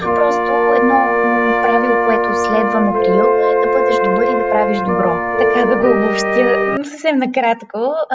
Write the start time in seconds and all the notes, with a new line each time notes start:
0.00 A#3 F4 A#4 D5
2.90 A3 C5
4.83 A#3 A#4 D5
5.33 A3
5.81 G3 G4 D#5